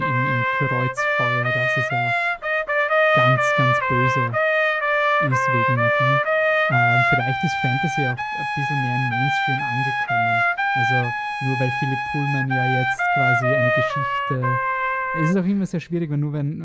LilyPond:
\new Staff \with { instrumentName = "trumpet" } { \time 4/4 \tempo 4 = 125 c''2 d''4 dis''4 | f''4 dis''8 d''8 dis''4 d''4 | c''4 dis''4 d''4 c''4 | d''4 dis''4 f''4 g''4~ |
g''4 gis''2 g''4 | gis''4 f''4 g''4 gis''4~ | gis''2 g''4 f''4 | dis''4 cis''4 c''2 | }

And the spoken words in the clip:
im, im Kreuzfeuer, das ist ja ganz, ganz böse ist wegen Magie. Ähm, vielleicht ist Fantasy auch ein bisschen mehr im Mainstream angekommen. Also nur weil Philipp Pullman ja jetzt quasi eine Geschichte. Es ist auch immer sehr schwierig, wenn nur wenn,